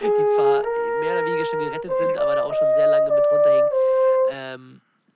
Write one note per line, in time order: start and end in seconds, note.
0.01 0.63 G#4
0.63 1.86 A#4
1.87 2.17 C5
2.17 2.48 D5
2.49 3.09 D#5
3.09 3.71 D5
3.71 4.32 C5